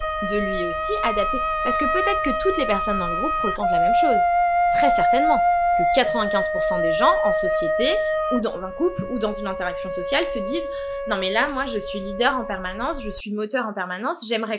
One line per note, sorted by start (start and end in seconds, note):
0.00 3.58 D#5
3.61 6.01 F5
6.01 8.40 D#5
8.40 13.20 C#5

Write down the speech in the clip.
de lui aussi adapter. Parce que peut-être que toutes les personnes dans le groupe ressentent la même chose. Très certainement. Que 95% des gens en société ou dans un couple ou dans une interaction sociale se disent non mais là moi je suis leader en permanence, je suis moteur en permanence, j'aimerais